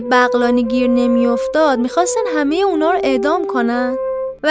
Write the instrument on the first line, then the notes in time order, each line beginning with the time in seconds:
horn
0.00 B4
0.62 C5
1.56 B4
1.71 A4
1.87 B4
2.47 G4
3.72 C5